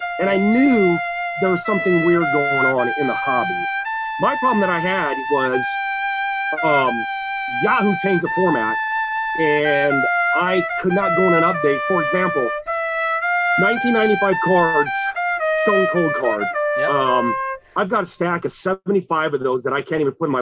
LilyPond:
\new Staff \with { instrumentName = "trumpet" } { \time 4/4 \tempo 4 = 109 f''2. e''4 | f''4 g''2 a''4~ | a''2 g''2 | f''8 g''2~ g''8 a''4~ |
a''4. g''8 f''4 e''8 f''16 g''16 | e''4 d''2 e''4 | f''4 g''4 a''4 g''8 f''8 | dis''4 d''8 dis''16 f''16 d''4 c''4 | }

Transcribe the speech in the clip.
And i knew there was something weird going on in the hobby. My problem that i had was um, yahoo changed the format and i could not go in an update. For example 1995 cards stone cold card. Yep. um, I've got a stack of 75 of those that I can't even put on my